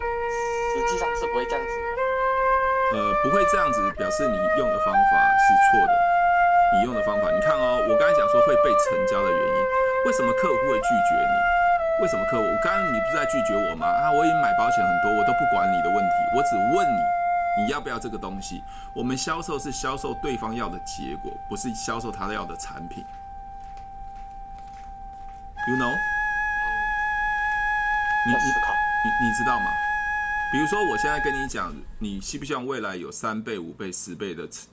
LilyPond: \new Staff \with { instrumentName = "flute" } { \time 4/4 \tempo 4 = 61 ais'2 c''4 d''4 | dis''4 g''4 f''4 dis''4 | d''4 c''2 f''4 | e''2 f''2~ |
f''2 g''2~ | g''1~ | g''2 gis''2~ | gis''1 | }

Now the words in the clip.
实际上是不会这样子的。呃，不会这样子，表示你用的方法是错的。你用的方法，你看哦，我刚才讲说会被成交的原因，为什么客户会拒绝你？为什么客户？我刚刚你不是在拒绝我吗？啊，我已经买保险很多，我都不管你的问题，我只问你，你要不要这个东西？我们销售是销售对方要的结果，不是销售他要的产品。You know？嗯。你你你你知道吗？比如说，我现在跟你讲，你希不希望未来有三倍、五倍、十倍的